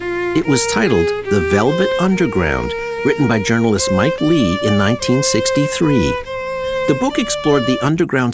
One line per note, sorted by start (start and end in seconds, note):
0.00 0.42 F4
0.43 0.82 A#4
0.82 1.24 G#4
1.24 1.66 G4
1.66 2.08 C5
2.09 3.76 A#4
3.77 4.17 C5
4.17 4.99 D5
4.99 5.81 C5
5.81 6.23 B4
6.25 7.08 C5
7.09 7.89 D5